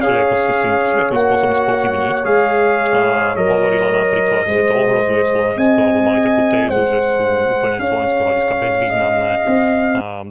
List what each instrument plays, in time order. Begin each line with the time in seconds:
0.00 tuba C#4, trombone G#4, horn C#5, trumpet F5
1.12 tuba A#3, trombone F#4, trumpet F#5
2.24 tuba G#3, trombone G#4, trumpet F5
3.36 tuba F#3, trombone A#4, trumpet D#5
4.45 tuba G#3, trombone G#4, horn C5
5.56 tuba C4, horn D#5, trumpet G#5
6.68 tuba G#3, horn C5, trumpet F#5
7.78 tuba C#4, horn C#5, trumpet F5
8.89 horn D#5
9.46 tuba C4